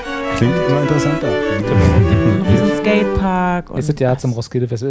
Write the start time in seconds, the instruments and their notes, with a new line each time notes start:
0.00 cello A#3, viola C#4, violin C#5 F#5
0.24 violin E5
0.40 cello B3, viola F#4, violin B4 D5
0.82 cello C#4, viola E4, violin E5
1.20 cello D4, viola F#4, violin A4 D5
1.42 viola E4, violin C#5
1.61 cello G3, viola D4, violin G4 B4
1.87 cello F#3
2.01 cello E3, viola E4, violin C#5
2.43 cello F#3, viola D4, violin A4 D5
2.62 cello D3
2.82 cello G3, violin B4
3.03 violin G4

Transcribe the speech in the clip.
Klingt Und- immer interessanter. Auf jeden Fall. Es gibt einen riesen Skatepark. Und Ist es ja zum Roskilde Festival.